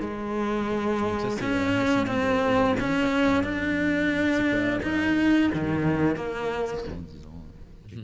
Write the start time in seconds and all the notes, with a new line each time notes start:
0.00 G#3
1.41 C#4
2.06 C4
2.80 C#4
3.43 D4
4.82 D#4
5.53 D#3
6.15 A#3